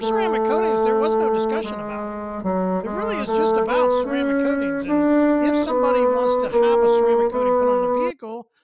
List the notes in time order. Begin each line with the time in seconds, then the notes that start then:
0.00 A3
1.63 G#3
2.43 F#3
2.85 G#3
3.26 A3
3.66 B3
4.04 C#4
4.87 D4
5.67 B3
6.51 A#3
7.30 B3